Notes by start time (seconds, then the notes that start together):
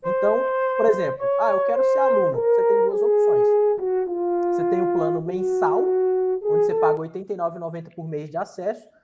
0.02 C5
1.18 C#5
1.75 C5
2.34 A#4
2.90 G#4
3.78 F#4
4.06 F4
5.26 F#4
6.41 G#4
6.69 A4